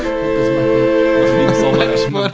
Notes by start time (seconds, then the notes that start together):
0.00 A3 E4 A4 C5